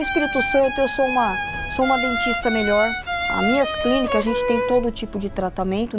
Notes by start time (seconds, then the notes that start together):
0.00 G5
0.63 G#5
1.81 F5
2.42 F#5
3.06 F5
3.61 D#5
4.07 C#5
4.26 B4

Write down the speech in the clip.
Espírito Santo eu sou uma, sou uma dentista melhor. As minhas clínicas a gente tem todo tipo de tratamento,